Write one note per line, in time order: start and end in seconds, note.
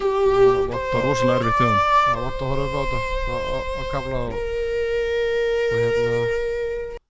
0.00 0.70 G4
0.71 1.43 C5
1.43 2.14 D5
2.14 4.28 C5
4.30 6.97 A#4